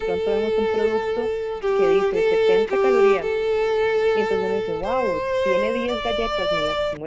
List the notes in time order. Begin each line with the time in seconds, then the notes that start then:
0.00 A4
1.61 G4
2.14 A4
2.69 G4
3.22 A4
4.83 C5
5.88 D5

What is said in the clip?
pronto vemos un producto que dice 70 calorías. Y entonces uno dice, wow, tiene 10 galletas, me las como